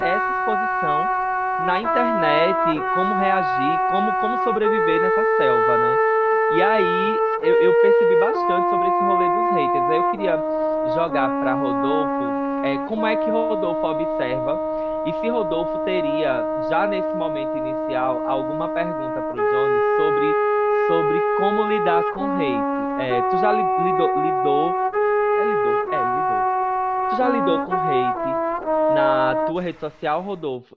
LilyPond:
\new Staff \with { instrumentName = "trombone" } { \time 4/4 \tempo 4 = 65 fis'2 e'4 fis'4~ | fis'4 a'2. | ais'4 f'2 dis'4 | cis'2 dis'2~ |
dis'1~ | dis'4 gis'2. | cis'4 fis'2 gis'4 | fis'4. cis'8 fis'8 e'8 dis'4 | }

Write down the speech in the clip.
essa exposição na internet, como reagir, como, como sobreviver nessa selva, né? E aí, eu, eu percebi bastante sobre esse rolê dos haters. Aí, eu queria jogar para Rodolfo é, como é que Rodolfo observa e se Rodolfo teria, já nesse momento inicial, alguma pergunta para o Johnny sobre, sobre como lidar com hate. É, tu já lidou, lidou. É lidou? É, lidou. Tu já lidou com hate na tua rede social, Rodolfo?